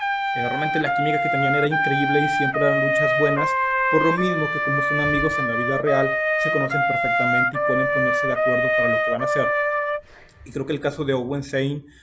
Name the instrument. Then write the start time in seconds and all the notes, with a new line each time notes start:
trumpet
0.00 G5
0.85 F5
1.70 G5
2.53 D#5
3.36 C5
4.17 D5
5.85 D#5
6.69 F5
7.53 D5
8.35 D#5
9.19 D5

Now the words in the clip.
eh, realmente la química que tenían era increíble y siempre eran luchas buenas, por lo mismo que como son amigos en la vida real, se conocen perfectamente y pueden ponerse de acuerdo para lo que van a hacer. Y creo que el caso de Owen Zane